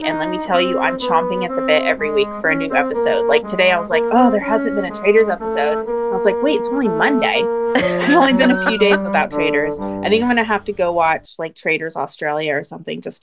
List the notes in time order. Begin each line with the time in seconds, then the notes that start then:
0.00 D#4
0.51 C4
0.99 B3
1.47 C4
1.98 G#3
2.43 C#4
2.69 C4
2.93 A#3
3.41 G#3
3.89 A#3
4.14 C4
4.40 C#4
4.87 G#3
5.39 A3
5.84 A#3
6.82 A3
7.32 A#3
7.78 F3
8.29 F#3
8.76 G3
9.30 D3
9.76 G2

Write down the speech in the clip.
And let me tell you, I'm chomping at the bit every week for a new episode. Like today, I was like, oh, there hasn't been a Traitors episode. And I was like, wait, it's only Monday. I've only been a few days without Traitors. I think I'm going to have to go watch like Traitors Australia or something just